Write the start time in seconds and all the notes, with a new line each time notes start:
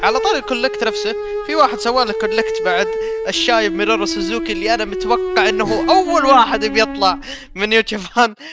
0.00 A4
0.40 G#4
1.94 A4
3.33 E4
4.88 F#4
5.65 E4
6.04 D4
6.43 C#4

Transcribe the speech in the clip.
على طاري ال collect نفسه في واحد سوى لك collect بعد الشايب مينورو سوزوكي اللي أنا متوقع إنه هو أول واحد بيطلع من نيو جابان